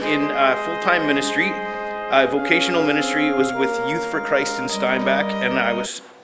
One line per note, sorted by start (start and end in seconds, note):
0.00 2.35 G#3
0.00 3.51 G#4
0.00 2.35 C5
0.00 2.35 D#5
2.35 2.95 C#4
2.35 5.86 C#5
2.35 4.68 F5
2.95 3.54 C4
3.52 4.13 A#3
3.52 5.86 A#4
4.13 4.72 G#3
4.68 5.86 G3
4.68 5.86 D#5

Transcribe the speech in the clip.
in uh, full time ministry, uh, vocational ministry, it was with Youth for Christ in Steinbach, and I was,